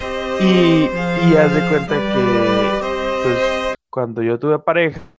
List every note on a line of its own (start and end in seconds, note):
0.00 0.92 C4
0.00 0.94 G4
0.00 1.85 C5
0.00 0.91 D#5
0.92 1.85 F3
0.92 1.88 G#4
0.92 1.88 F5
1.87 2.80 G3
1.87 3.75 G4
1.87 2.81 B4
1.87 2.81 D5
2.80 3.73 C4
2.80 3.75 C5
2.80 3.75 D#5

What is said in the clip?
Y, y haz de cuenta que, pues, cuando yo tuve pareja,